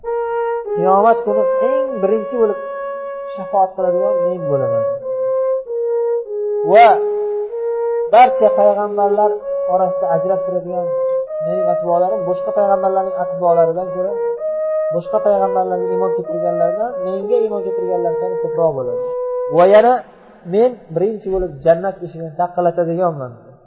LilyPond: \new Staff \with { instrumentName = "horn" } { \time 4/4 \tempo 4 = 96 ais'4 gis'8 ais'8 c''4 cis''4~ | cis''2 c''4 cis''4 | c''4 ais'4 gis'2 | ais'4 c''4 gis'4 cis''4~ |
cis''4 c''4 dis''4 cis''4~ | cis''4. b'8 cis''8 ais'8 dis''4 | cis''8 b'8 ais'4 dis''4 cis''8 gis'8 | ais'2 b'2 | }